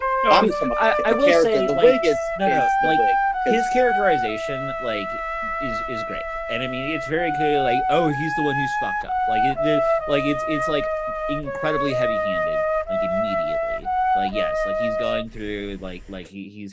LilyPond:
\new Staff \with { instrumentName = "flute" } { \time 4/4 \tempo 4 = 126 c''4 d''2 e''4~ | e''4 g''2 fis''4~ | fis''4 e''2.~ | e''2. fis''4~ |
fis''4 gis''2 fis''4 | e''4 dis''2. | cis''4 dis''2 e''4~ | e''4 fis''4 dis''2 | }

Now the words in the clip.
no, I'm I, mean, just I, I will character. say the like, wig is no, no, no like wig, his characterization, like is is great, and I mean it's very clear, like oh he's the one who's fucked up, like it, the, like it's it's like incredibly heavy handed, like immediately, like yes, like he's going through like like he, he's